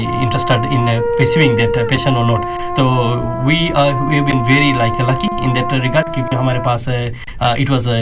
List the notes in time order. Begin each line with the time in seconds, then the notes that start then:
0.00 F4
0.95 A#4
1.91 F4
2.86 E4
3.84 F4
5.77 E4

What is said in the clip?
interested in pursuing that passion और नॉट तो we are we been very like lucky in that regard क्योंकि हमारे पास it was